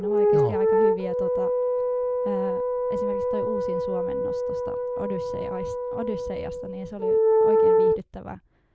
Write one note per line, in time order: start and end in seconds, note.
0.00 0.50 G#4
0.50 0.98 A4
0.98 6.98 B4
6.99 7.99 A4